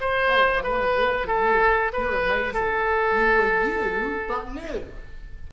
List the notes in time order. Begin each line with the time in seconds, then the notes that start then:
0.00 C5
0.63 B4
1.27 A4
1.92 B4
2.53 A4